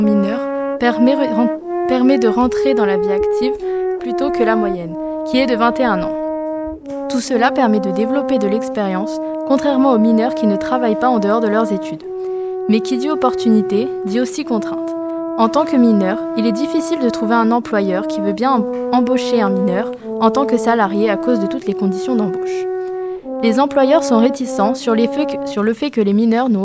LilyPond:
\new Staff \with { instrumentName = "horn" } { \time 4/4 \tempo 4 = 75 cis'4 dis'4 f'8 fis'8 gis'4~ | gis'8 fis'8 f'4 dis'2~ | dis'8 cis'8 c'2 dis'4~ | dis'2. fis'4~ |
fis'2 e'2~ | e'2 dis'4 b4~ | b4 a4 e'4 fis'4~ | fis'4 c'8 cis'4 c'8 cis'4 | }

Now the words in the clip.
mineur permet, permet de rentrer dans la vie active plutôt que la moyenne, qui est de 21 ans. Tout cela permet de développer de l'expérience, contrairement aux mineurs qui ne travaillent pas en dehors de leurs études. Mais qui dit opportunité, dit aussi contrainte. En tant que mineur, il est difficile de trouver un employeur qui veut bien embaucher un mineur en tant que salarié à cause de toutes les conditions d'embauche. Les employeurs sont réticents sur, le fait que les mineurs n'ont